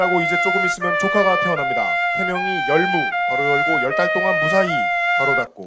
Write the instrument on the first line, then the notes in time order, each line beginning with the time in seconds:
trumpet
0.00 F5
0.80 D5
1.56 F5
2.34 G5
3.11 F5
3.89 D#5
4.66 F5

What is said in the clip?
하고 이제 조금 있으면 조카가 태어납니다. 태명이 열무 괄호 열고 열달 동안 무사히 괄호 닫고